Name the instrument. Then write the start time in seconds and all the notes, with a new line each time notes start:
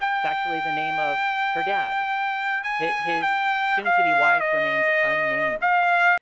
trumpet
0.00 G5
2.63 G#5
3.21 G5
3.84 F5
4.40 D#5
5.61 F5